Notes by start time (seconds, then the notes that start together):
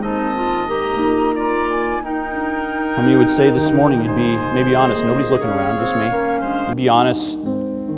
0.00 C4 D#4 D#5 A5
0.35 F4
0.67 A#3 G4 A#5
1.35 F4 D5
1.70 G#5
2.00 D#4 A#4 G5
3.41 D#3
4.02 G#3 C5 G#5
4.71 G#4 D#5
5.39 C#4 C#5 F5
5.75 C4
6.08 A#3 C#4
6.40 G#3 C5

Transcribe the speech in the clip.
How many would say this morning you'd be maybe honest? Nobody's looking around, just me. You'd be honest.